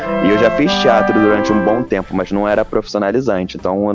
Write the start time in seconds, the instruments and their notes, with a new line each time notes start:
0.00 bassoon E3, clarinet G3, oboe C5, flute E5
0.31 bassoon F3, clarinet A3
0.63 bassoon G3, clarinet B3, oboe G4, flute D5
1.24 bassoon C3, clarinet E4, flute C5